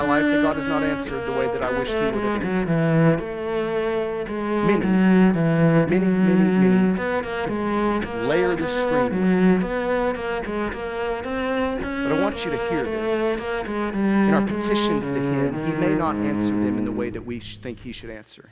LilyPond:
\new Staff \with { instrumentName = "cello" } { \time 4/4 \tempo 4 = 112 d'4 cis'4 ais4 b8 a8 | gis8 fis8 e4 a2 | gis4 fis4 e4 fis4~ | fis4 b8 ais8 gis4 ais4 |
b4 fis4 b4 ais8 gis8 | ais4 c'4 cis'4 ais4 | a4 ais8 gis8 g4 gis4 | cis4 dis4 gis,2 | }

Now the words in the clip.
life that God has not answered the way that I wished He would have answered. Many, many, many, many could layer the screen with them. But I want you to hear this. In our petitions to Him, He may not answer them in the way that we think He should answer